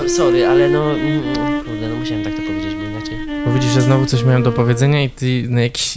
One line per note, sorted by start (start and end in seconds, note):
0.00 0.81 F4
0.81 1.22 D#4
1.23 1.64 D4
1.64 3.27 D#4
3.27 4.09 D4
4.11 4.94 A#3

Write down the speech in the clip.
tak. sorry, ale no, mm, kurde, no musiałem tak to powiedzieć, bo inaczej... Bo widzisz, że znowu coś miałem do powiedzenia i ty na jakiś